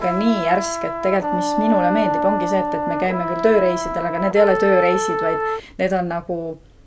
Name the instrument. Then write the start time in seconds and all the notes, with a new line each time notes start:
trombone
0.00 E4
1.20 D4
3.09 E4
4.34 A4